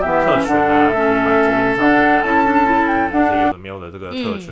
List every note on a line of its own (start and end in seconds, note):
0.00 0.47 E3
0.00 0.25 B3
0.00 0.43 G4
0.00 0.45 E5
0.27 0.48 C#4
0.43 0.91 D3
0.43 0.92 D4
0.43 3.50 A4
0.43 0.88 F#5
0.88 1.78 A3
0.88 1.76 E5
0.96 1.79 C#4
1.78 2.21 D4
1.78 2.23 D4
1.78 2.21 F#5
2.21 3.11 C#4
2.21 2.45 E4
2.21 2.87 A5
2.45 2.64 D4
2.64 3.08 E4
2.87 3.09 G5
3.11 3.52 D4
3.11 3.52 F#5